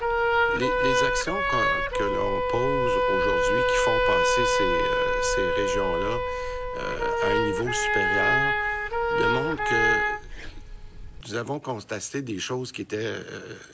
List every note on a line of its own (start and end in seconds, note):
0.00 0.60 A#4
0.60 1.24 B4
1.26 1.89 C#5
1.91 6.98 B4
6.98 7.62 A#4
7.65 8.90 G#4
8.90 9.54 A#4
9.57 10.21 G#4